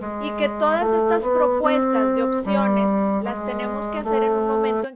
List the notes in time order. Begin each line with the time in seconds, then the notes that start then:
0.00 G#3
0.79 A3
1.21 B3
1.62 C4
2.44 G3
3.23 G#3
4.03 A3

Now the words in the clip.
y que todas estas propuestas de opciones las tenemos que hacer en un momento en